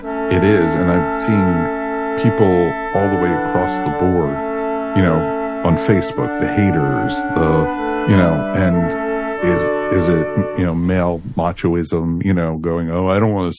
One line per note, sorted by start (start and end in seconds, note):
0.00 2.91 A3
0.00 2.90 C#4
0.00 7.44 A4
0.00 2.92 E5
2.90 3.23 D3
2.90 4.19 D4
2.90 4.20 F#5
3.23 3.55 E3
3.56 3.88 F#3
3.89 4.20 D3
4.20 6.14 A3
4.20 6.14 C#4
4.20 6.14 E5
6.14 6.78 D4
6.14 8.72 D4
6.14 8.08 F#5
6.79 7.43 C#4
7.44 7.76 B3
7.44 8.72 B4
7.76 8.08 A3
8.08 8.69 G3
8.08 9.37 E5
8.69 9.34 A3
8.69 9.37 C#4
8.69 10.66 A4
9.35 10.64 D3
9.35 10.66 F#4
9.35 10.66 D5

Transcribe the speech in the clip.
it is. And i'm seeing people all the way across the board you know on Facebook, the haters, the, you know, and is, is it, you know, male machoism, you know, going, oh, I don't want to